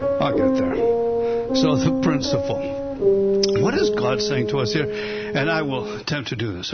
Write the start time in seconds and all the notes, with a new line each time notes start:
0.00 C#4
0.38 C4
0.77 A#3
1.48 C4
2.24 C#4
3.00 G3
3.75 G#3